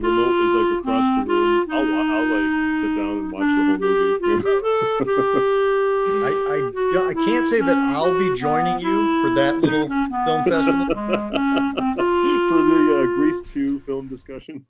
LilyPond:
\new Staff \with { instrumentName = "clarinet" } { \time 4/4 \tempo 4 = 143 f'2 c'4 f'4 | dis'1 | d'4 g'4 f'8 g'8 a'4 | g'1 |
fis'4 e'4 cis'4 fis'4 | b4 e'2 dis'8 cis'8 | b4 cis'4 gis4 cis'4 | c'8 f'2.~ f'8 | }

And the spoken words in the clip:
remote is like across the room, I'll wa- I'll like sit down and watch the whole movie. You know? I, I yeah, I can't say that I'll be joining you for that little film festival, for the uh, Grease 2 film discussion.